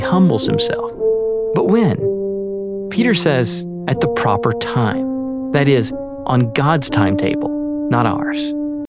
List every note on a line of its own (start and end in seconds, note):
0.00 0.47 C4
0.47 0.96 A#3
0.98 1.96 A3
1.98 2.95 G3
2.95 3.93 F3
3.93 4.90 A#3
4.90 5.88 C4
5.89 6.88 C#4
6.89 8.85 D4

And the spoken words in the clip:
humbles himself. But when? Peter says, at the proper time. That is, on God's timetable, not ours.